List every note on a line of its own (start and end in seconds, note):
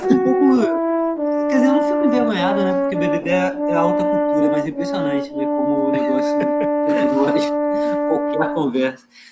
0.01 0.59 F#4
0.59 1.16 E4
1.16 2.34 D4
2.34 2.93 C#4
2.93 3.22 D4
3.23 3.52 C#4
3.52 4.70 D4
4.70 5.28 C#4
5.28 8.66 D4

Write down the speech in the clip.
fico um pouco. Quer dizer, eu não fico envergonhado, né? Porque BBB é é alta cultura, mas é impressionante, né? Como o negócio qualquer conversa.